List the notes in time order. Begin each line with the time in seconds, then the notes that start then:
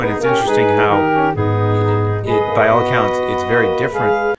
0.00 B3 D#4 G#4
0.19 A#3 C#4 A#4
0.26 G4
0.44 G#3 D#4 G#4 B4
0.87 D#3 G4 A#4
1.11 C#4
1.34 G#2 B3 D#4 G#4
2.22 G#3 G#4 B4 D#5
2.47 A#3
2.68 B3 F#4
3.60 A#3
3.90 G#3 G#4 F5